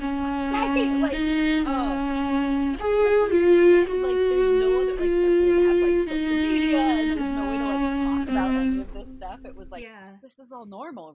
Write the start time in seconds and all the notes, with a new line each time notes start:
0.00 C#4
1.12 D#4
1.65 C#4
2.80 G#4
3.31 F4
3.86 F#4
4.98 F4
6.07 D#4
7.16 C#4
8.27 C4